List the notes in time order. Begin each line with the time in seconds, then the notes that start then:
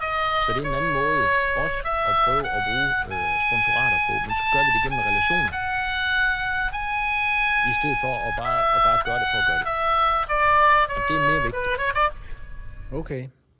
0.00 D#5
0.63 C#5
1.83 E5
2.43 F#5
3.10 G#5
4.28 A5
4.90 G#5
5.52 F#5
6.72 G#5
8.44 E5
9.04 F#5
9.65 E5
10.28 D5
10.88 C#5
11.52 B4
11.77 C#5
11.94 D5